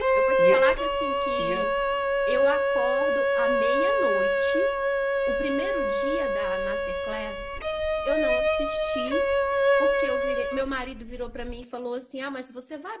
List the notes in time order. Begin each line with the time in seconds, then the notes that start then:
0.00 C5
0.77 C#5
7.61 D#5
9.10 C#5